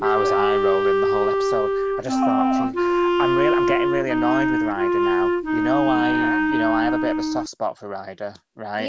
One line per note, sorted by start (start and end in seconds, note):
0.00 2.02 G4
2.05 2.72 C4
2.73 4.05 F4
4.05 4.72 D#4
4.75 5.42 F4
5.42 7.45 D#4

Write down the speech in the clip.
I was But- eye rolling the whole episode. I just thought, Oh. geez, I'm really, I'm getting really annoyed with Ryder now. You know, Yeah. I, you know, I have a bit of a soft spot for Ryder, right?